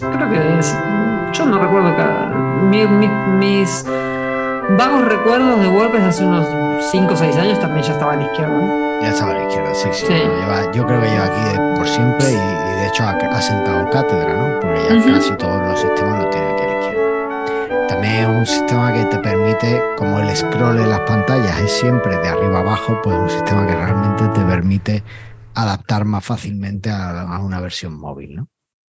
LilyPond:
<<
  \new Staff \with { instrumentName = "trumpet" } { \time 4/4 \tempo 4 = 78 c''2 b'4 c''4~ | c''4 e''4 d''4 e''4 | fis''4 g''2 fis''4 | e''2 d''4 fis''4 |
a''4 g''4 fis''4 e''4 | d''4 e''4. fis''8 g''4 | fis''4 e''4 fis''4 d''4 | e''8 d''8 cis''4 b'4 a'4 | }
  \new Staff \with { instrumentName = "horn" } { \time 4/4 g'1~ | g'4 c''4 b'4 a'4~ | a'4 b'4 a'2 | b'4 a'2.~ |
a'4 d''8 g'8 a'4. g'8 | fis'4 b'4 a'4 d'8 e'8 | fis'8 g'8 a'2. | b'4. a'4 gis'8 e'4 | }
  \new Staff \with { instrumentName = "trombone" } { \time 4/4 e'2 d'4 e'4~ | e'4 g'4. f'8 e'4 | d'2 e'4 d'4~ | d'4 cis'4 fis'4 d'4 |
e'4 d'2 cis'4 | d'2 cis'4 b8 a8 | d'4 e'4 d'8 e'8 fis'4 | e'2 d'4 cis'4 | }
  \new Staff \with { instrumentName = "tuba" } { \time 4/4 c8 d8 e8 f8 g4 c4~ | c4 c'4 b4 cis'4 | d'4 b4 cis'4 d'4 | g4 a4 d4 d'4 |
cis'4 b4 a8 g8 a4 | b8 a8 g4 a4 b8 cis'8 | d'4 a4 d8 e8 fis4 | gis4 a4 e4 a,4 | }
>>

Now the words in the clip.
Creo que sí. yo no recuerdo que mi- mi- mis vagos recuerdos de WordPress hace unos 5 o 6 años también ya estaba a la izquierda. Ya estaba a la izquierda, sí, sí. Sí. no, lleva, yo creo que lleva aquí de- por siempre y, y de hecho ha, ha sentado cátedra, ¿no? Porque ya casi todos los sistemas lo tienen aquí a la izquierda. También es un sistema que te permite, como el scroll en las pantallas es siempre de arriba abajo, pues es un sistema que realmente te permite adaptar más fácilmente a, a una versión móvil, ¿no?